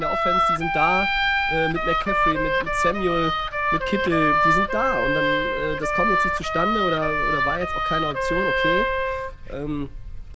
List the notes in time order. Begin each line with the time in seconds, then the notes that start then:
0.00 E5
0.60 G5
1.74 D#5
2.05 D5
2.34 C5
2.65 D5
2.93 D#5
3.51 D5
3.80 C5
4.10 D5
4.68 C5
5.81 D5
6.43 D#5
7.00 D5
7.59 D#5
8.14 C5